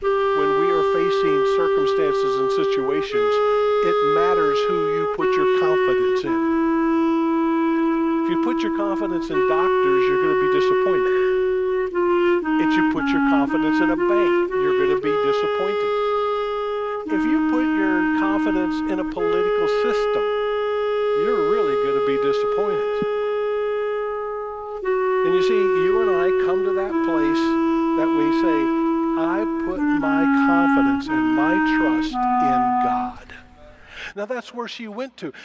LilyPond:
\new Staff \with { instrumentName = "clarinet" } { \time 4/4 \tempo 4 = 58 g'2. gis'4~ | gis'4 fis'4 e'2~ | e'4 fis'2~ fis'8 f'8 | dis'8 cis'8 dis'8 f'8 fis'8 gis'4.~ |
gis'8 dis'2 gis'4.~ | gis'1 | fis'2 e'2~ | e'8. d'16 cis'4 dis'4 b4 | }